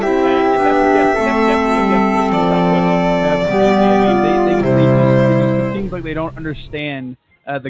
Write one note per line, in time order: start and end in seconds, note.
0.00 0.57 C4
0.00 0.56 E4
0.00 1.14 G4
0.00 2.31 E5
0.56 1.15 B3
0.56 1.14 D4
1.14 1.75 A3
1.14 3.46 C4
1.14 3.45 A4
1.75 2.30 G3
2.30 3.45 F3
2.30 4.62 D5
3.46 4.61 G3
3.46 4.61 B3
3.46 4.06 G4
4.06 4.61 F4
4.61 5.76 C3
4.61 5.79 G3
4.61 5.76 E4
4.61 5.79 C5